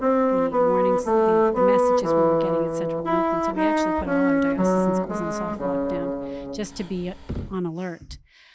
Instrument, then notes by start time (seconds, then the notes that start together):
bassoon
0.00 C4
0.50 B3
1.05 A3
1.53 B3
2.02 E3
3.04 E4
3.55 D#4
4.05 C#4
4.57 F#3
5.08 G#3
5.57 C#3